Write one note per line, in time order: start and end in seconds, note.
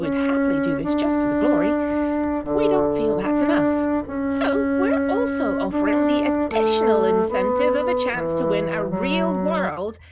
0.00 0.81 C#4
0.83 2.44 D4
2.44 3.22 D3
3.22 4.03 D4
4.07 5.69 C#4
5.71 6.50 D4
6.50 7.28 A3
7.28 8.09 B3
8.14 8.90 E3
8.90 9.70 F#3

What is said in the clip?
would happily do this just for the glory. We don't feel that's enough. So, we're also offering the additional incentive of a chance to win a real world,